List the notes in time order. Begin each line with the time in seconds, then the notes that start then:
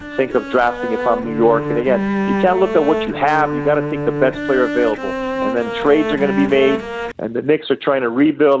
0.00 D4
0.31 C#4
0.63 B3
1.23 D3
1.85 G3
2.47 A3
3.10 D3
4.34 D4
4.96 C4
5.57 A#3
5.87 A3
6.19 G3
6.49 A3
6.80 A#3